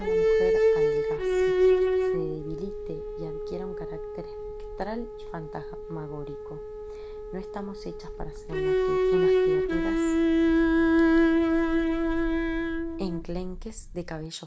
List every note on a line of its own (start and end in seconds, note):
0.00 1.18 A4
1.18 2.35 F#4
2.35 8.52 G#4
8.52 9.67 F#4
9.67 13.20 E4